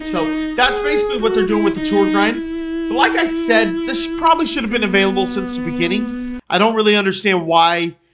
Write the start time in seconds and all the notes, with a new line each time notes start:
0.00 D#4
0.60 G#4
1.19 F#4
1.48 E4
1.75 D#4
2.32 E4
4.69 B3